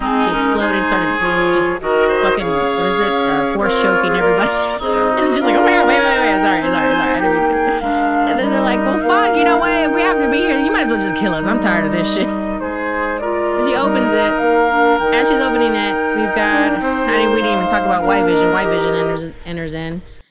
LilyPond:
<<
  \new Staff \with { instrumentName = "flute" } { \time 4/4 \tempo 4 = 100 gis'8 ais'8 c''4 cis''4 dis''4 | f''2 cis''4 d''4 | dis''4 f''4 g''4 gis''4 | g''4 f''4 dis''4 f''4 |
g''2. dis''4~ | dis''4 c''4 d''4 dis''4 | f''4 g''2.~ | g''4 f''4. dis''4. | }
  \new Staff \with { instrumentName = "oboe" } { \time 4/4 dis'4 gis'2 ais'8 c''8 | cis''2 f'2 | dis'4 ais'2 c''4 | g'8 gis'8 ais'2.~ |
ais'1~ | ais'4 gis'4 ais'2~ | ais'1 | c''2 ais'2 | }
  \new Staff \with { instrumentName = "clarinet" } { \time 4/4 c'8 cis'8 dis'4 f'4 fis'4 | gis'2 ais'8. gis'16 ais'4 | gis'8 fis'8 f'4 dis'2~ | dis'4 d'4 dis'4. d'8 |
dis'1~ | dis'2 f'4 dis'4~ | dis'8 d'8 dis'2.~ | dis'2 d'4 g'4 | }
  \new Staff \with { instrumentName = "bassoon" } { \time 4/4 gis2 f4 dis4 | cis4 cis'4 c'4 ais4 | c'4 d'4 dis'4 c'4 | ais4 gis4 g4 ais4 |
dis2. g4~ | g4 gis2 g8 dis8 | ais4 dis2 dis'8 d'8 | c'8 ais8 gis4 ais4 dis4 | }
>>